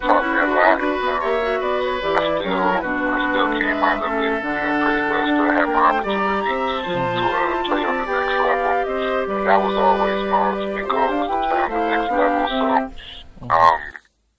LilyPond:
<<
  \new Staff \with { instrumentName = "flute" } { \time 4/4 \tempo 4 = 149 b'2. e''4 | d''8 cis''8 d''4 cis''4 b'4~ | b'4 e''2 fis''4~ | fis''2 g''4 ais''4~ |
ais''8. a''2.~ a''16 | g''4 f''4 dis''4 d''4~ | d''2. e''8 f''8 | g''4 f''2 e''4 | }
  \new Staff \with { instrumentName = "oboe" } { \time 4/4 fis'2 b'4 cis''4 | b'2 ais'4 fis'4~ | fis'4 b'4 a'2~ | a'2 ais'8 c''8 d''4 |
e''4 c''2 d''4~ | d''2 c''4 b'4~ | b'2. c''4 | b'4 c''4 g'2 | }
  \new Staff \with { instrumentName = "clarinet" } { \time 4/4 d'8 e'8 fis'8 e'8 fis'4 g'8 fis'8~ | fis'4 g'8 e'8 cis'8 d'16 e'16 d'4~ | d'2 cis'4 d'4~ | d'2. g'4~ |
g'4 f'2. | g'1~ | g'1~ | g'8 f'8 e'4 d'4 c'4 | }
  \new Staff \with { instrumentName = "bassoon" } { \time 4/4 b8 cis'8 d'8 cis'8 d'8 b8 ais4 | b4 e4 fis4 b,4 | b8 a8 gis4 a4 d4~ | d4 d'4 ais8 a8 g4 |
c'4 f4 f'8 e'8 d'8 c'8 | b2 c'4 g4~ | g2. c'8 d'8 | e'4 a4 b4 c'4 | }
>>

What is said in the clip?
taught me a lot, and um, I still I still came out of it, you know, pretty well. Still had my opportunity Mm-hmm. to uh, play on the next level, and that was always my ultimate goal was to play on the next level. So, Mm-hmm. um,